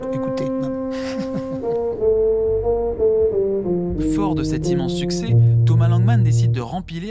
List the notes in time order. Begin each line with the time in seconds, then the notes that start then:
0.00 C4
1.62 A#3
1.98 A3
2.62 A#3
2.98 A3
3.31 G3
3.64 F3
3.94 D#3
4.63 F3
5.27 A#2